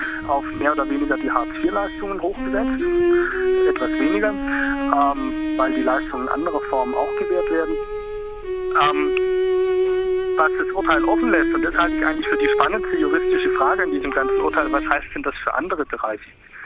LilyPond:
\new Staff \with { instrumentName = "viola" } { \time 4/4 \tempo 4 = 128 dis'1~ | dis'4 c'4 f'4 fis'4 | dis'4 cis'2 dis'4~ | dis'4 gis'2.~ |
gis'2 fis'2~ | fis'2. e'4~ | e'4 dis'4 gis'4 fis'4~ | fis'2 g'4 dis'4 | }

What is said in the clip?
auf mehr oder weniger die Hartz-IV-Leistungen hochgesetzt. Etwas weniger, ähm, weil die Leistungen in anderer Form auch gewährt werden. Ähm, was das Urteil offen lässt, und das halte ich eigentlich für die spannendste juristische Frage in diesem ganzen Urteil, was heißt denn das für andere Bereiche?